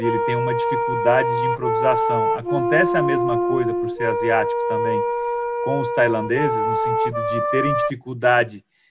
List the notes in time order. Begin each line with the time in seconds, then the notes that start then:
0.00 A#4
1.59 A4
2.40 F4
3.96 A#4
6.32 A4
7.11 D5